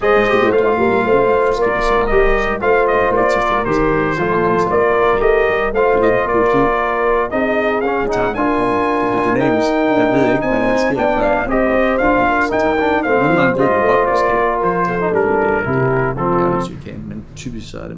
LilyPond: <<
  \new Staff \with { instrumentName = "trumpet" } { \time 4/4 \tempo 4 = 115 dis''4 f''2 d''4 | dis''4 f''8 dis''8 d''4 c''4~ | c''4 d''4 dis''4 f''8 dis''8 | d''2 dis''4 f''8 fis''8 |
gis''2 g''2 | gis''4 g''8 f''8 dis''4 f''4 | g''4 f''4 dis''4 d''4 | c''4 ais'2 a'4 | }
  \new Staff \with { instrumentName = "horn" } { \time 4/4 c''4. ais'8 c''4 ais'4~ | ais'4 c''4. ais'4. | a'4 ais'2 c''4 | ais'2 gis'2 |
ais'1 | c''4 d''4 c''4. ais'8~ | ais'4 c''2~ c''8 ais'8~ | ais'8 a'4. g'4 f'4 | }
  \new Staff \with { instrumentName = "trombone" } { \time 4/4 gis'8 g'8 f'2. | g'4 f'2 g'4 | f'2 g'4 f'4~ | f'2 dis'4 cis'8 dis'8 |
f'2 dis'2~ | dis'4 d'4 g'4 f'4 | dis'8 d'8 c'4 f'2~ | f'8. dis'16 d'4 e'4 c'4 | }
  \new Staff \with { instrumentName = "tuba" } { \time 4/4 gis4 a8 g8 a4 ais4 | g4 a4 ais4 dis4 | f4 ais4 a8 g8 a4 | ais2 c'4 cis'4 |
d'2 dis'4 d'4 | c'4 b4 c'4 d'4 | dis'4 a8 f8 g8 a8 ais4 | f4 g4 c4 f4 | }
>>